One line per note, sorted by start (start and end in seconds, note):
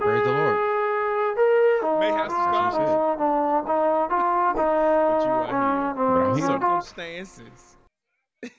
0.00 1.36 G#4
1.36 1.81 A#4
1.81 2.27 D#4
2.27 2.73 F4
2.73 3.17 D#4
3.17 3.63 D4
3.66 4.09 D#4
4.09 4.55 F4
4.56 5.48 D#4
5.49 5.95 C#4
5.95 6.39 C4
6.39 6.60 C#4
6.60 6.83 F4